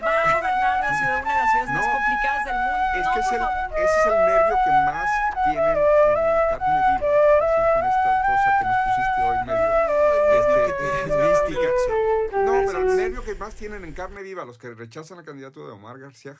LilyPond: \new Staff \with { instrumentName = "flute" } { \time 4/4 \tempo 4 = 146 e''4 fis''4 gis''4 a''4 | gis''2 fis''2~ | fis''4 dis''4 e''4 fis''4 | gis''4 fis''8 e''8 d''4 e''4 |
fis''4 d''4 e''4 fis''4 | g''4 fis''2 e''4 | d''2 cis''4 d''4 | b'4 a'4 g'4 fis'4 | }